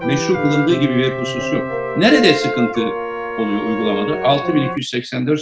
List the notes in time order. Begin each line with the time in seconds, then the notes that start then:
0.00 E3 G4 B4 G5
0.33 D3 F5
0.68 C3 C5 E5
1.37 C4
1.69 A#3
2.07 A3 F4 F5
2.74 A#3 A#4 C#5
3.78 G#3
4.10 F#3 F#4
4.42 F3 C5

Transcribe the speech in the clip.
meşru kılındığı gibi bir husus yok. Nerede sıkıntı oluyor uygulamada? 6284